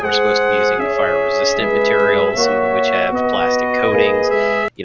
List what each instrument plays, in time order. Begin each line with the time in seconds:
0.00 tuba G#3, trombone G#4, horn C5, trumpet F#5
0.78 tuba C#4, horn C#5, trumpet E5
1.57 tuba G#3, horn B4
2.33 tuba A#3, trombone F#4, horn C#5
3.10 tuba B3, horn B4, trumpet D#5
3.90 tuba A#3, trombone G#4
4.30 tuba G#3, trumpet E5